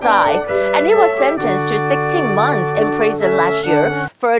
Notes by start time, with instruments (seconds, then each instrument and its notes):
0.00 tuba B3, trombone D4, horn D5, trumpet G5
0.24 tuba A3, trumpet F#5
0.47 tuba G3, trombone B4, trumpet E5
0.90 tuba A3, trombone A4, horn C#5
1.16 trombone G4
1.36 tuba D3, trombone F#4, horn A4, trumpet D5
2.76 tuba D4
3.19 tuba A3, trombone C#4, trumpet E5
3.62 tuba D3, trombone D4, trumpet F#5
3.89 trombone C#4